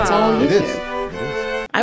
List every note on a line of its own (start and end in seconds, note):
0.00 0.28 D4
0.00 0.81 F#4
0.00 0.53 A4
0.00 1.12 D5
0.30 0.53 C#4
0.53 1.09 B3
0.53 1.09 B4
0.84 1.12 G4
1.11 1.66 A3
1.11 1.66 A4
1.11 1.66 C5
1.11 1.66 F#5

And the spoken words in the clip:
it's ah. all It YouTube. is. It is. I